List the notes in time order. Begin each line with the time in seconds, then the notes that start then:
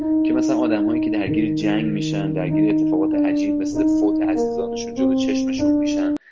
0.00 D#4
1.27 D#3
2.49 D#4
3.11 D4
3.75 D#4
4.34 A#3
4.96 C4
5.58 D4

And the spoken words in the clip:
که مثلا آدم هایی که درگیر جنگ میشن درگیر اتفاقات عجیب مثل فوت عزیزانشون جلو چشمشون میشن